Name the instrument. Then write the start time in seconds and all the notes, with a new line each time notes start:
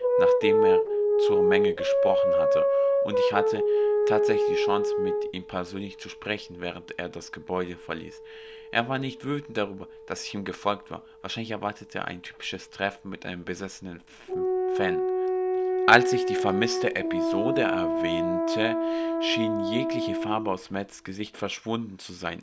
horn
0.00 B4
0.40 A4
0.85 G#4
1.77 C#5
3.10 B4
3.33 A4
3.55 G#4
5.34 A4
14.28 F#4
16.98 E4